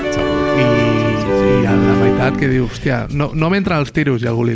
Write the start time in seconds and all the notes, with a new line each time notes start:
0.00 D3 D4 F#4 D5
1.24 G2 G4 B4
1.67 B3 D4 G4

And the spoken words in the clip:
segur. I, Sí, sí, sí. i a la meitat que diu, hòstia, no, no m'entra els tiros, i algú li